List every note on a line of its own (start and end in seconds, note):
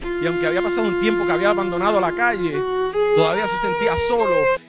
0.03 2.52 F4
2.52 2.93 F#4
2.93 3.32 G#4
3.32 4.15 A#4
4.19 4.57 C5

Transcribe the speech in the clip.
Y aunque había pasado un tiempo que había abandonado la calle, todavía se sentía solo